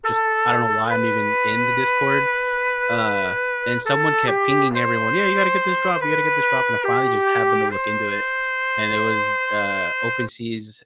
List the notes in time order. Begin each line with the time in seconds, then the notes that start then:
0.04 A4
0.89 B4
3.85 A4
4.27 G4
4.75 C5
6.01 B4
6.84 G4
7.70 C5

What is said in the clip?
just I don't know why I'm even in the Discord. Uh, and someone kept pinging everyone. Yeah, you got to get this drop. You got to get this drop. And I finally just happened to look into it, and it was uh OpenSea's.